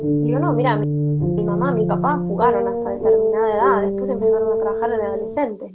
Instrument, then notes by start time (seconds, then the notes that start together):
tuba
0.00 D3
1.21 F3
2.38 A#3
3.02 A3
3.59 G3
4.19 A3